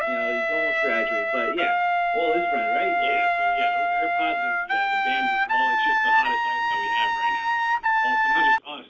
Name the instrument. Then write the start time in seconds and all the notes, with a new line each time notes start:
trumpet
0.00 E5
1.57 F5
4.68 G5
5.48 A5
6.24 A#5
7.82 A5